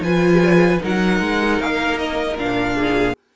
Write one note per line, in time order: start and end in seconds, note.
0.00 0.78 F3
0.00 0.80 F4
0.00 0.81 B4
0.00 0.81 G#5
0.80 1.20 F#3
0.80 2.36 D#4
0.80 2.75 A#4
0.80 1.61 F#5
1.20 1.59 G#3
1.59 2.37 A#3
1.59 1.98 F5
1.98 2.37 D#5
2.38 3.14 A#2
2.38 3.14 D4
2.38 3.14 F5
2.75 3.14 G#4